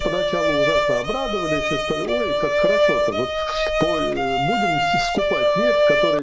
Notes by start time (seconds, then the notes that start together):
0.00 D5
1.03 D#5
2.08 D5
3.11 D#5
4.16 F5
5.17 D5